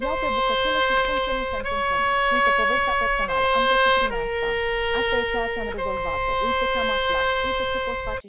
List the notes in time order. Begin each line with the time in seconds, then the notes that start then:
0.00 C5
1.64 C#5
3.28 C5
4.10 A#4
5.77 C5